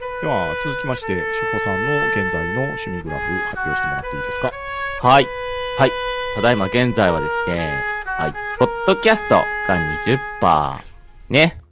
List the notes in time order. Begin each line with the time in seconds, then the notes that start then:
0.00 B4
1.01 A4
3.06 G#4
3.55 F#4
4.02 B4
4.51 C#5
5.03 B4
7.05 A#4
7.56 G#4
8.05 F#4
8.33 G#4
8.57 A#4
9.07 G#4